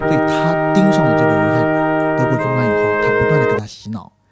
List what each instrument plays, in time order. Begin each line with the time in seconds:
0.00 tuba D#3, trombone D#4, horn G4, trumpet A#4
2.38 tuba G#3, horn G#4, trumpet C5
2.99 horn A#4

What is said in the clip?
所以他盯上了这个犹太德国军官以后，他不断的给他洗脑，